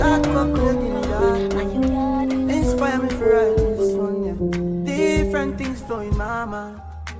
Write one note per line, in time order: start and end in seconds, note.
0.00 0.56 D4
0.56 1.15 B3
1.17 1.74 G3
1.74 2.61 C4
2.61 3.20 B3
3.22 3.76 A3
3.76 4.35 G3
4.39 4.96 F3
4.96 5.55 G3